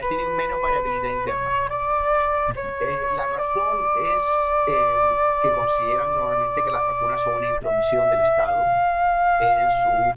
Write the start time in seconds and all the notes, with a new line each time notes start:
0.00 B4
1.26 C#5
1.69 D5
2.55 C#5
3.38 D5
7.63 E5
8.45 F5